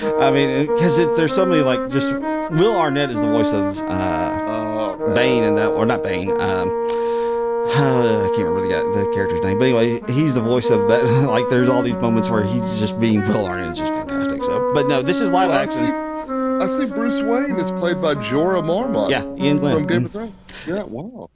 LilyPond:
\new Staff \with { instrumentName = "bassoon" } { \time 4/4 \tempo 4 = 96 dis4 ais4 c'4 cis'8 dis'8 | f'4 d'4 dis'2 | dis2 ais2~ | ais1 |
gis4 ais4 b8 cis'8 fis4~ | fis4 fis'8 f'8 dis'8 cis'8 b4 | cis'4 dis'4 c'4 cis'4 | fis4 gis4 cis4 fis4 | }